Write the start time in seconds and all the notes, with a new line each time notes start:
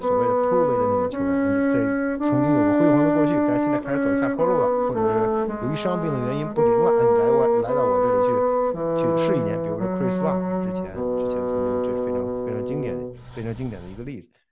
0.00 B3
1.11 C#4
2.18 D4
3.82 C#4
4.36 B3
4.93 A3
5.46 G#3
6.55 A#3
7.66 B3
8.73 E3
9.78 F#3
10.93 B2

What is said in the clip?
所谓的 prove it 的那种球员，嗯，在。曾经有个辉煌的过去，但是现在开始走下坡路了，或者是由于伤病的原因不灵了。你来我来到我这里去 去试一年，比如说 Chris Long 之前之前曾经这是非常非常经典的非常经典的一个例子，